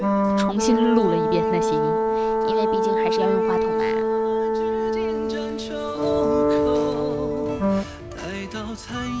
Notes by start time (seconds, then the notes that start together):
0.00 G3
0.55 A3
5.94 D3
7.59 G3